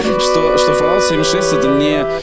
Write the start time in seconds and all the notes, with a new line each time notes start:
0.00 B3 F#4 B4 D5
1.12 E3 G4 C#5
1.65 D5
1.92 E5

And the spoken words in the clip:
Что что Fallout 76 это не